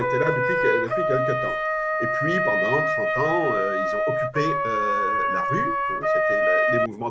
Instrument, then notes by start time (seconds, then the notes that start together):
trumpet
0.00 B4
0.89 D#5
4.34 C#5
6.02 D#5